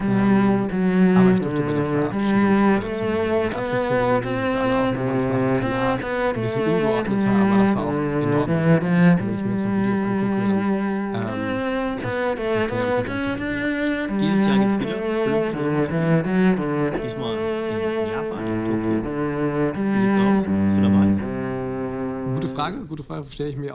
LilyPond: \new Staff \with { instrumentName = "cello" } { \time 4/4 \tempo 4 = 85 g4 fis4 d4 g4 | a4 b4 c'4 c4 | c'8 b8 a4 g4 d4 | e8 f8 g2. |
c'4 b8 a8 b8 cis'8 d'4 | g4 a4 d8 e8 fis8 d8 | a2 a,4 d4 | g4 g,4 c2 | }